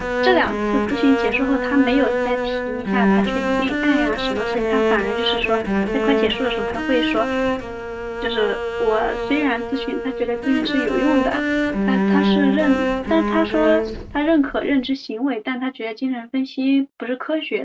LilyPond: \new Staff \with { instrumentName = "cello" } { \time 4/4 \tempo 4 = 138 b4 gis4 ais4 b4~ | b2~ b8 g4 c'8~ | c'8 d'4 c'8 ais8 a4 ais8~ | ais8 a8 g8 a4 ais4 dis'8~ |
dis'8 c'4 ais2~ ais8~ | ais1 | dis'8 d'8 c'4 d'4 g4~ | g4 c'4 gis4 a4 | }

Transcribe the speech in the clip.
这两次咨询结束后，他没有再提一下他去恋爱啊什么事情，他反而就是说。在快结束的时候，他会说，就是我虽然咨询，他觉得咨询是有用的，他他是认，但他说他认可认知行为，但他觉得精神分析不是科学。